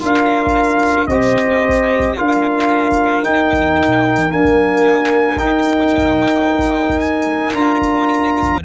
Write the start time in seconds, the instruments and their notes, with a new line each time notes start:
0.00 tuba D4, trombone F4, horn A#4, trumpet F5
1.06 tuba C4, trombone G4, horn C5, trumpet D#5
2.16 tuba D4, trombone F4, horn A#4, trumpet F5
3.23 tuba D#4, trombone D#4, trumpet G5
4.28 trombone A#3, tuba D4, trumpet G#5
5.37 tuba D#4, trombone D#4, trumpet G5
6.99 trumpet G#5
7.52 tuba D4, trombone F4, trumpet A#5